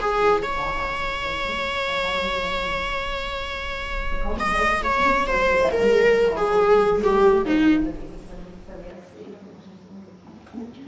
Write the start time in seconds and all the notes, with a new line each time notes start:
0.00 G#4
0.42 C#5
4.39 D#5
4.83 C#5
5.27 C5
5.71 A#4
6.36 G#4
7.03 G4
7.45 D#4